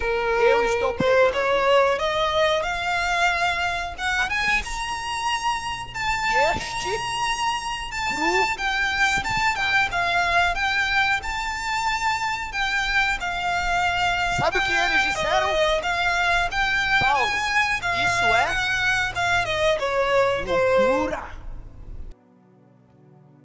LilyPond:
\new Staff \with { instrumentName = "violin" } { \time 4/4 \tempo 4 = 91 ais'4. c''8 cis''4 dis''4 | f''2 fis''8 gis''8 ais''4~ | ais''4 a''4 ais''2 | a''4 g''4 a''8 g''8 f''4 |
g''4 a''2 g''4 | f''2 g''4 dis''4 | f''4 g''4 gis''4 f''4 | fis''4 f''8 dis''8 cis''4 c''4 | }